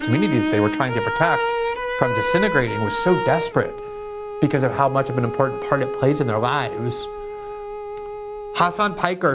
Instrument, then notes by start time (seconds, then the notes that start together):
violin
0.00 D#4
0.87 A#4
1.75 B4
2.66 A#4
3.52 G#4